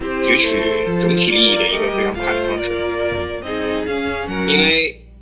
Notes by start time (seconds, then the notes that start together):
0.00 C4 E4 G4 C5
0.41 A3 A4
0.85 F3 F4
1.28 A#3 A#4 D5
1.70 A3 G4 D#5
1.93 G3
2.14 A3 F4 C5 F5
2.49 D#5
2.56 A#3 A#4 D5
3.42 C4 D#4 G#4 D#5
3.86 C#4 F5
4.27 F#3 A#4 F#5